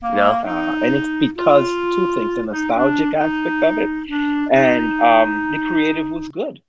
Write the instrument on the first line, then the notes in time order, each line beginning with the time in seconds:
clarinet
0.01 A#3
0.44 D#4
1.35 F4
2.49 D#4
2.74 D4
3.15 D#4
4.07 D4
4.51 D#4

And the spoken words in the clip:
No? Uh, and it's because two things the nostalgic aspect of it and um, the creative was good.